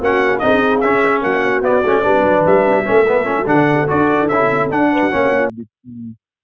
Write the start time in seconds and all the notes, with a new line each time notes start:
0.00 A#3 C#4 F#4 F#5
0.39 C4 D#4 G#4 D#5
0.80 C#4 E5
1.22 A#3 F#4 F#5
1.61 B3 D5
1.84 A3 C#4
2.02 G3 D4 B4
2.23 F#3
2.46 G3 E5
2.84 A3 C#4 A4
3.07 B3
3.24 C#4
3.46 D3 D4 F#5
3.87 D4 F#4 D5
4.28 C#4 E4 E5
4.70 D4 F#5
4.91 B4
5.10 A#3 C#4 C#5